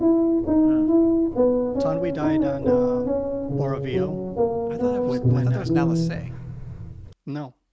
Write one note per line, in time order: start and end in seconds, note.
0.00 0.43 E4
0.46 0.87 D#4
0.87 1.31 E4
1.35 1.74 B3
1.74 2.18 C#4
2.22 2.40 D#4
2.40 2.62 C#4
2.65 3.05 B3
3.05 3.49 C#4
3.49 3.92 C#3
3.92 4.36 F#3
4.36 4.79 A#3
4.79 5.22 B3
5.23 5.66 B2
5.66 6.09 E3